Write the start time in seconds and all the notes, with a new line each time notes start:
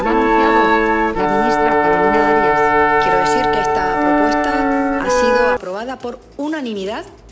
0.00 A3 E4 C#5 A5
1.14 D3 D4 A4 F#5
3.92 D4
4.47 C#4
5.02 B3 B4 G#5